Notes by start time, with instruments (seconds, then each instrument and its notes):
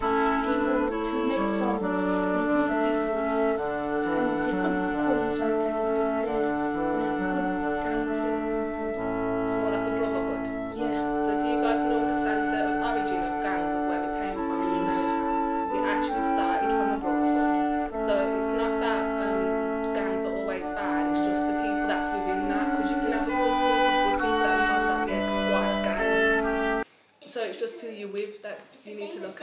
0.00 bassoon A3, clarinet C#4, oboe E4, flute A4
0.45 clarinet D4, flute B4
0.89 clarinet E4, oboe A4, flute C#5
1.36 bassoon G3
1.79 bassoon F#3, clarinet D4, flute D5
2.45 bassoon D3
2.68 bassoon A3, flute E5
3.12 clarinet C#4
3.56 bassoon D3, clarinet D4, flute F#5
4.04 bassoon E3
4.50 bassoon F#3
4.91 bassoon D3
5.37 bassoon A3, flute E5
5.81 clarinet C#4
6.24 bassoon D3, clarinet D4, flute F#5
6.73 bassoon E3
7.17 bassoon F#3
7.60 bassoon D3
8.04 bassoon A3, flute E5
8.95 bassoon A2, clarinet C#4
10.75 bassoon D3, clarinet D4, flute F#5
13.44 bassoon D4
14.32 bassoon C#4, clarinet E4, flute A5
15.67 bassoon B3, clarinet D4
16.07 bassoon C#4, clarinet E4, flute G5
16.58 bassoon A3, clarinet C#4
16.99 bassoon D4, clarinet D4, flute F#5
17.91 bassoon A3, clarinet C#4, flute E5
20.57 bassoon D4, clarinet D4, flute F#5
22.38 bassoon C#4
23.27 bassoon B3, oboe B4, flute G5
24.17 bassoon A3, oboe F#4, flute F#5
25.06 bassoon G3, oboe B4, flute E5
25.96 bassoon A3, clarinet C#4, oboe A4
26.43 oboe G4